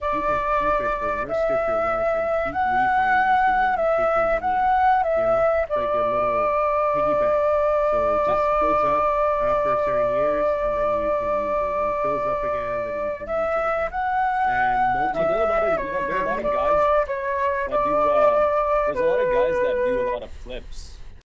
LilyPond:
\new Staff \with { instrumentName = "flute" } { \time 4/4 \tempo 4 = 95 d''2 e''2 | fis''2 e''4 fis''4 | e''4 d''2.~ | d''1~ |
d''1~ | d''4 e''4 fis''2 | e''4 cis''4 d''4 cis''4 | d''2 b'2 | }